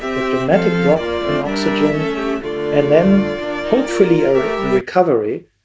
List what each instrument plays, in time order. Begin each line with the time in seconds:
0.00 viola C4, cello C4, violin G4 E5
0.50 cello F3, violin A4 F5
0.96 viola A#3, cello A#3, violin F4 D5
1.22 cello A3, viola C4
1.45 cello G3, viola D4, violin A#4 E5
1.92 cello A3, viola C#4, violin A4
2.16 violin G4
2.41 cello D3, viola A3, violin F4 D5
3.40 cello A#3, viola D4
3.63 viola D#4
3.86 viola F4, violin A#4
4.32 cello A3, viola G4, violin E5
4.58 cello G3